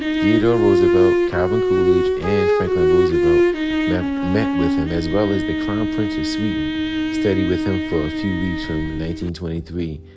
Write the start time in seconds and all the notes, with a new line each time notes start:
0.00 D#4
0.42 F4
1.31 F#4
2.23 G#4
2.66 F#4
3.10 F4
3.53 D#4
3.99 C#4
4.86 D#4